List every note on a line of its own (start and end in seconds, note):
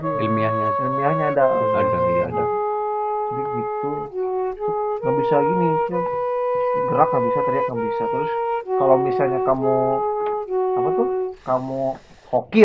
0.00 1.36 C#5
1.36 2.27 C5
2.27 4.09 G#4
4.09 4.54 F#4
4.55 4.99 G#4
4.99 5.90 A#4
5.90 7.71 B4
7.72 8.62 A#4
8.62 9.53 F#4
9.57 10.45 G#4
10.45 11.36 F#4